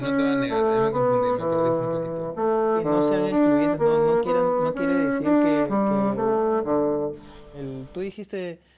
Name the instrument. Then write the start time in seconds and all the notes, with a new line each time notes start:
bassoon
0.00 C#4
0.49 A3
0.91 B3
1.38 E3
2.35 A3
2.82 D3
3.30 D4
3.78 A#3
4.24 B3
4.74 C#4
5.23 D4
5.69 G3
6.15 A3
6.64 D3